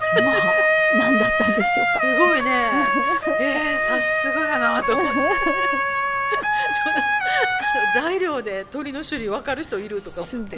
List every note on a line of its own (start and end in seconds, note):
0.00 1.59 D#5
1.59 1.99 F5
1.99 2.39 D#5
2.39 3.19 C#5
3.21 4.81 D#5
4.81 6.41 C#5
6.42 7.20 G#5
7.20 7.60 F#5
7.61 8.01 G#5